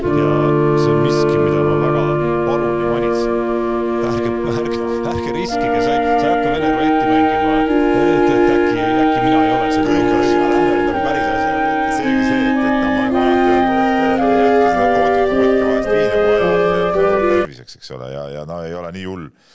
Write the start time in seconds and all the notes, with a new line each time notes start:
0.00 D3 A3 F4 D5
2.19 A#3
4.41 A#4
5.47 D4 A#4 F5
6.57 D#4 G5
7.66 D4 F4 G#5
8.74 D#4 G5
9.83 D4 F4 G#5
10.92 C#4 D#4 G5
12.00 C4 C5 G#5
12.55 D5
13.10 F4 D#5 G5
13.67 A#4
14.16 G#4 D5 F5
14.74 B3 G4
15.29 C4 D#5
15.83 G#3 G#4 C5
16.38 F3 D5
16.93 G3 G4 B4
17.20 F4